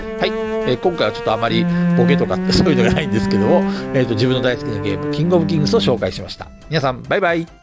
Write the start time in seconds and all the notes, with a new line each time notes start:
0.00 A3
0.73 A#3
1.49 F3
2.25 F#3
3.01 G3
3.74 C3
4.49 D3
5.23 G2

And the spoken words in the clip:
はい。えー、今回はちょっとあまりボケとか そういうのがないんですけども、えーと、自分の大好きなゲーム、キングオブキングスを紹介しました。皆さん、バイバイ。